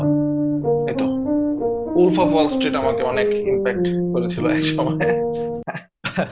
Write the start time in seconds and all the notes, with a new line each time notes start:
0.00 D4
0.64 A#3
0.94 C4
1.25 D4
1.60 A#3
1.86 D#4
2.20 D4
2.49 C4
2.82 A#3
3.12 G#3
3.44 G3
3.74 F3
4.37 D#3
5.00 A#3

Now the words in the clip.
এই তো। উলফ অফ ওয়াল স্ট্রিট আমাকে অনেক ইম্প্যাক্ট করেছিল এক সময়।